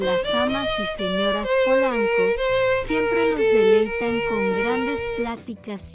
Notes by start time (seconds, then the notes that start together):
0.00 C5
0.24 D5
0.48 D#5
0.98 D5
1.43 C5
1.90 A#4
2.37 C5
2.88 A#4
3.37 A4
3.84 A#4